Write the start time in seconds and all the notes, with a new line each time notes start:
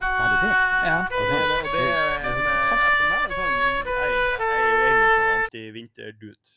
0.00 F#4
1.10 B4
1.63 C#5
2.23 D5
3.29 C#5
3.85 B4
4.39 A4